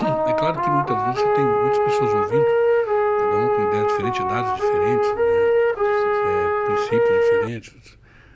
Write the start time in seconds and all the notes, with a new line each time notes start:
0.00 D#4
0.55 F4
0.87 F#4
1.15 G#4
2.29 A#4
2.86 G#4
4.02 F#4
4.59 G#4
5.16 A#4
5.76 G#4
6.88 A#4